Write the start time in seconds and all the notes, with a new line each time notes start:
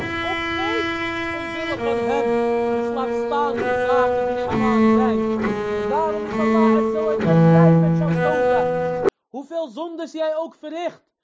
0.00 E4
1.77 A#3
3.60 B3
4.52 A3
5.45 G#3
6.32 A3
7.25 E3
8.14 B3